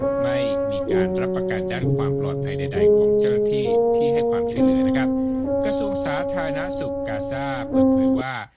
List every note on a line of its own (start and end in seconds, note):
0.00 0.89 C#4
0.89 1.80 F#3
1.82 2.73 C#3
2.74 3.64 G#3
3.64 4.55 A#3
4.57 5.44 C4
5.44 7.71 C#4
7.72 8.18 C4